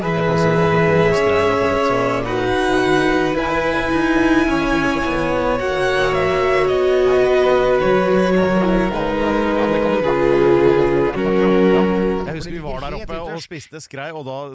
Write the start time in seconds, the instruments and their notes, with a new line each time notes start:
0.00 cello E3, viola G#4, violin B4 E5
1.10 cello C#4, violin C#5
2.24 cello D#4, viola F#4, violin B4 F#5
3.33 cello E4, viola E4, violin G#5
3.92 cello D#4
4.46 cello C#4, violin C#5
5.05 cello B3
5.58 cello A#3, viola F#4, violin F#5
6.13 violin E5
6.67 cello B3, violin D#5
7.22 violin B4
7.80 cello F#3, violin C#5
8.36 violin A#4
8.62 viola E4
8.91 cello G#3, viola D#4, violin B4
10.00 cello C#3, viola F4, violin G#4
11.14 cello F#3, viola C#4, violin F#4 A#4